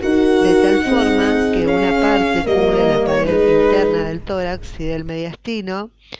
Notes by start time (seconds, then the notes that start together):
0.00 D#4 F#4 A#4 F#5
0.82 C4 D#4 G#4
1.63 C#4 F5
2.43 G3 A#3 A#4 D#5
3.06 C#5
3.25 G#3 D#4 G#4 B4